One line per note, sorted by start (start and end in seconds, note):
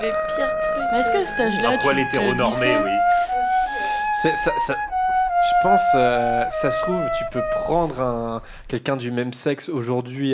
0.00 0.79 D#5
0.79 1.19 F5
1.23 2.45 G#5
2.47 2.85 D#5
2.85 3.25 F5
3.26 3.66 F#5
3.66 4.47 G#5
4.47 4.67 A#5
4.68 4.88 G#5
4.89 5.29 F#5
5.29 6.10 F5
6.10 6.50 F#5
6.50 6.90 D#5
6.90 7.30 E5
7.32 7.73 D#5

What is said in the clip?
les pires trucs. Mais est-ce que à cet âge-là, Un poil tu te dis hétéronormé, oui. C'est- ça, ça- je pense, euh, ça se trouve, tu peux prendre un, quelqu'un du même sexe aujourd'hui